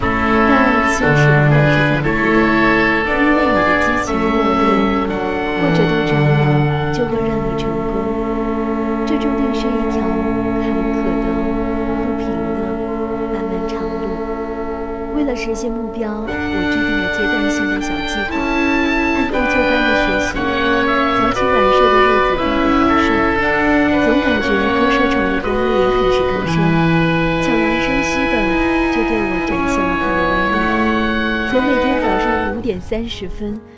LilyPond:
<<
  \new Staff \with { instrumentName = "oboe" } { \time 4/4 \tempo 4 = 59 a'4. b'8 cis''4 d''4 | e''4 fis''2 e''4~ | e''1~ | e''1 |
fis''4. g''8 a''4 g''4 | fis''8 e''8 d''4 e''4 fis''4~ | fis''4 dis''4 gis''2~ | gis''2 fis''2 | }
  \new Staff \with { instrumentName = "oboe" } { \time 4/4 e'4 fis'8 gis'8 a'4. gis'8 | a'1~ | a'1~ | a'1~ |
a'2. b'4 | cis''4 b'4. a'4 b'8 | cis''4 b'2.~ | b'4 cis''2 b'8 a'8 | }
  \new Staff \with { instrumentName = "viola" } { \time 4/4 cis'4 d'4 e'4 d'4 | cis'4 d'2 cis'4~ | cis'1~ | cis'1 |
d'2 e'4 d'4 | cis'4 fis'4 e'4 d'4 | cis'4 fis'4 e'2~ | e'2. dis'4 | }
  \new Staff \with { instrumentName = "double bass" } { \time 4/4 a4 d4 a4 b4 | a8 g8 fis8 e8 d4 a4~ | a1~ | a1 |
d'2 cis'4 b4 | ais4 b4 cis'4 d'4 | ais4 b4 e4 e'4 | dis'4 cis'8 b8 a4 b4 | }
>>